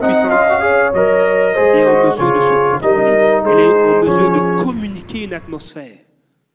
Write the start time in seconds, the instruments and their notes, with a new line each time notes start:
0.00 tuba C4, trombone D#4, horn D#5, trumpet F#5
0.29 tuba C#4, trombone F4, trumpet F5
0.49 trombone F#4
0.60 trombone G#4, horn C#5
0.93 tuba F#3, trombone A#4, trumpet D#5
1.53 tuba G#3, trombone G#4, horn C5
1.86 trombone F#4
2.15 tuba C#3, trombone F4, horn G#4, trumpet C#5
2.81 tuba G3, trombone D#4, horn A#4, trumpet D#5
3.43 tuba G#3, horn G#4, trumpet C5
4.05 tuba F3, trombone C#4, trumpet C#5